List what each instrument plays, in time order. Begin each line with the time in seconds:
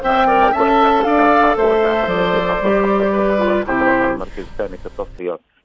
0.00 bassoon C4, clarinet C5, oboe E5, flute G5
0.27 clarinet A#4, oboe D5
0.51 bassoon C#4, clarinet A4, oboe E5, flute A5
1.03 bassoon D4, oboe D5, flute F5
1.56 bassoon A3, oboe C5, flute E5
2.06 bassoon F3, flute D5
2.61 bassoon G3, clarinet G4
3.12 oboe B4
3.37 clarinet F4
3.66 bassoon C3, clarinet E4, oboe G4, flute C5